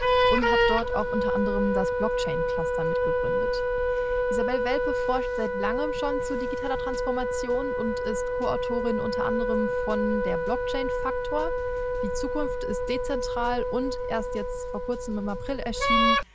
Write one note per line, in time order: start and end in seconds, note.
0.00 0.41 B4
0.41 0.81 A#4
0.81 15.80 B4
15.80 16.21 C#5